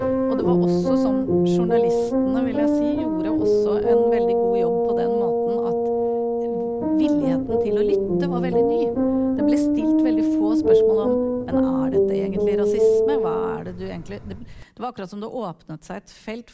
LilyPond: \new Staff \with { instrumentName = "tuba" } { \time 4/4 \tempo 4 = 141 c'4 f4 c'4 f4 | ais4 c'4 d'4 dis'4 | gis4 ais2.~ | ais1 |
dis'8 d'8 c'8 ais8 gis8 g8 f4 | ais4 c'4 d'4 dis'4~ | dis'4 a4 b4 c'4 | g4 gis4 a2 | }